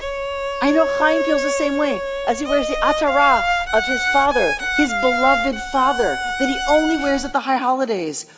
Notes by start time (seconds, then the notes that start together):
0.00 C#5
2.44 D#5
3.06 F5
3.66 F#5
4.30 G#5
4.59 F#5
4.88 F5
5.52 F#5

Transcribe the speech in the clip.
I know Chaim feels the same way as he wears the atara of his father, his beloved father, that he only wears at the high holidays.